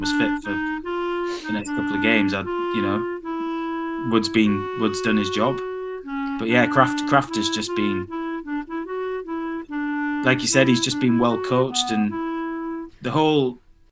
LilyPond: \new Staff \with { instrumentName = "clarinet" } { \time 4/4 \tempo 4 = 149 d'4 dis'4 f'4. dis'8 | d'2 f'2 | e'2. fis'4~ | fis'2. cis'4 |
d'2 e'4 f'4 | e'4 d'8 e'8 fis'4 e'4 | d'2 e'4 d'8 e'8 | fis'4 b4 e'2 | }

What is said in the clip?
was fit for the next couple of games. I, you know, Wood's been Wood's done his job, but yeah, Krafth Krafth has just been, like you said, he's just been well coached, and the whole